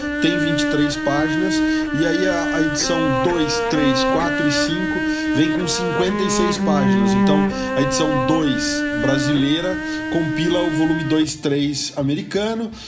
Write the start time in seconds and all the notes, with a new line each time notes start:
0.00 D4
0.93 D#4
1.86 D4
2.83 C4
3.30 A#3
3.73 C4
4.22 D4
4.69 D#4
5.59 A#3
6.08 G#3
6.58 G3
7.50 C4
8.42 D4
9.39 D#4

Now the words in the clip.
tem 23 páginas, e aí a, a, edição 2, 3, 4 e 5 vem com 56 páginas. Então a edição 2 brasileira compila o volume 2, 3 americano,